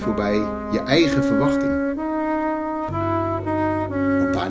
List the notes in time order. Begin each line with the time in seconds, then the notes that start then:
0.00 G#3
0.98 C#4
1.96 D#4
2.92 E4
3.44 D#4
3.89 C#4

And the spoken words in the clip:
voorbij je eigen verwachtingen. Want daar